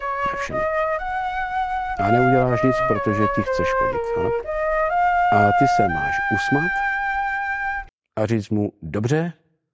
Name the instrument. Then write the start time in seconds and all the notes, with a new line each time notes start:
flute
0.00 C#5
0.50 D#5
0.98 F#5
1.96 F5
2.45 D#5
2.95 C#5
3.45 C5
3.92 A#4
4.44 D#5
4.89 F5
5.88 G5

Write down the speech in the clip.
Ve všem. A neuděláš nic, protože ti chce škodit. Ano? A ty se máš usmat a říct mu, dobře,